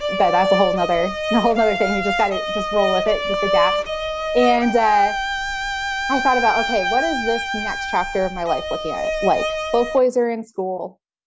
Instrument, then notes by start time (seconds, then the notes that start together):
violin
0.00 D5
0.76 D#5
1.55 F5
2.31 D#5
3.07 D5
3.85 D#5
4.60 G5
8.45 D#5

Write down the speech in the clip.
But that's a whole nother, a whole nother thing. You just got to just roll with it, just adapt. And uh, I thought about, okay, what is this next chapter of my life looking at? Like both boys are in school.